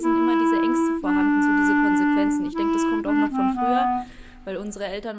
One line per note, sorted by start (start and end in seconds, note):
0.00 1.01 E4
1.01 2.52 D4
2.52 3.03 E4
3.03 3.28 D4
3.30 3.53 C4
3.53 4.03 B3